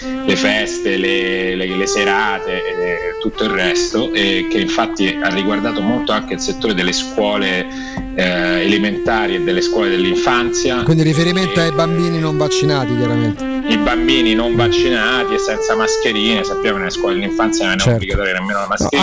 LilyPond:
\new Staff \with { instrumentName = "viola" } { \time 4/4 \tempo 4 = 108 c'4 f'2 g'4 | a'2 g'8 f'8 e'4~ | e'4 d'2 c'4~ | c'2. e'4 |
f'1 | g'2 fis'4 d'4 | c'8 d'8 e'4 f'4 g'4 | a'4 g'4. f'8 e'4 | }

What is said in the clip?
le feste, le, le- le serate e tutto il resto, e che infatti ha riguardato molto anche il settore delle scuole eh, elementari e delle scuole dell'infanzia. Quindi riferimento perché, ai bambini non vaccinati, chiaramente. I bambini non vaccinati e senza mascherine, sappiamo che nelle scuole dell'infanzia non è Certo. obbligatoria nemmeno la No, mascherina.